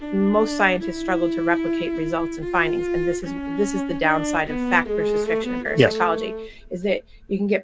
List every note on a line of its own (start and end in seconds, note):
0.00 0.80 D4
0.80 2.41 E4
2.41 3.22 F4
3.24 4.01 C#4
4.01 4.42 D4
4.47 4.86 B3
4.86 5.26 G#3
5.26 5.44 A3
5.44 5.64 B3
5.66 6.47 A3